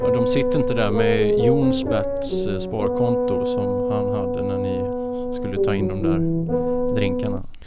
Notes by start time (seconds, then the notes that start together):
0.00 B3
0.94 A#3
1.17 G#3
1.39 A#3
1.61 C4
1.86 C#4
2.29 F#3
2.79 B3
5.55 G3
5.79 F#3
6.00 E3
6.48 B3